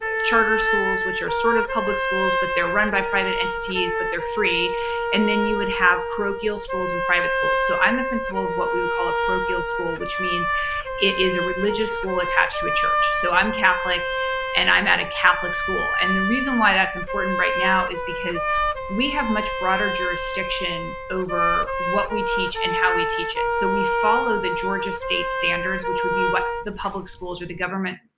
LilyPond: \new Staff \with { instrumentName = "oboe" } { \time 4/4 \tempo 4 = 72 a'4. ais'8 c''4. ais'8~ | ais'8 a'8 ais'2. | c''2 ais'2 | d''4 c''4 ais'8 c''8 d''4 |
c''2 d''2~ | d''8 c''4 b'8 d''8 c''4.~ | c''4. d''8 c''8 ais'8 a'4 | ais'2 c''4 ais'4 | }